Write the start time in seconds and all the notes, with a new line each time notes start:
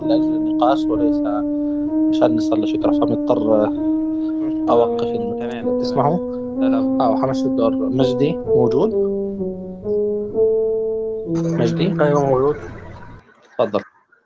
0.00 D#4
0.94 D4
1.87 D#4
2.82 D4
3.76 D#4
4.67 A#3
5.62 B3
6.55 C4
7.98 B3
8.45 A3
8.91 G3
9.37 F#3
9.83 G#3
10.33 A3
11.25 E3